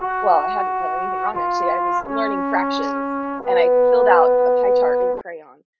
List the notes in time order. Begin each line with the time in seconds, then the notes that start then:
0.00 F#4
1.34 F4
2.04 C#4
3.42 B3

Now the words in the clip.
well, I hadn't done anything wrong actually. I was learning fractions and I filled out a pie chart in crayon